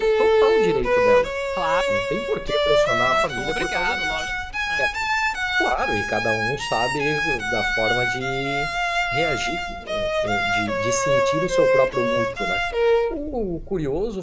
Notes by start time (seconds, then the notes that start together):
0.00 A4
0.84 B4
1.23 C#5
2.47 D5
2.86 E5
3.29 F#5
4.52 G#5
4.94 A5
5.34 F#5
5.77 G#5
6.59 A#5
6.99 G#5
7.39 F#5
8.20 F5
9.86 D#5
10.27 F5
10.67 C#5
11.48 C5
11.92 C#5
12.35 F5
12.72 A#4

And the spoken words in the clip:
total direito dela. Claro. Não tem por que pressionar não a família. Sou obrigado, lógico. É. Claro, e cada um sabe da forma de reagir, eh, de, de sentir o seu próprio luto, né? O curioso